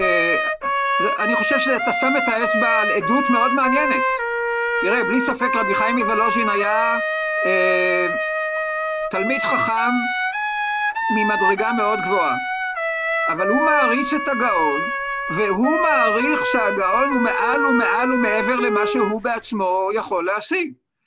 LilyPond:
\new Staff \with { instrumentName = "trumpet" } { \time 4/4 \tempo 4 = 100 dis''4 cis''4 dis''4 f''4 | dis''4 cis''4 c''4 ais'4~ | ais'4 c''4 cis''4 dis''4~ | dis''2.~ dis''16 e''8.~ |
e''16 fis''4 gis''4 a''4 fis''8.~ | fis''4~ fis''16 e''4 d''4 cis''8.~ | cis''2 dis''4 b'4 | cis''8 b'8 ais'4 b'4 gis'4 | }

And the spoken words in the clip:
אני חושב שאתה שם את האצבע על עדות מאוד מעניינת. תראה, בלי ספק רבי חיים מוולוז'ין היה אה, תלמיד חכם ממדרגה מאוד גבוהה, אבל הוא מעריץ את הגאון, והוא מעריך שהגאון הוא מעל ומעל ומעבר למה שהוא בעצמו יכול להשיג.